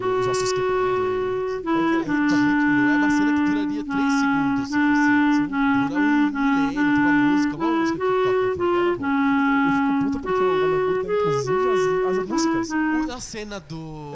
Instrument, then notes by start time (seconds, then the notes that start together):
clarinet
0.00 F#4
1.63 E4
2.04 D4
3.86 C#4
4.69 D4
5.48 C#4
5.91 D4
6.31 C#4
6.73 D4
7.56 E4
7.97 F#4
8.56 F4
8.98 C#4
10.23 F#4
11.04 G#4
11.43 F#4
12.27 E4
12.66 D#4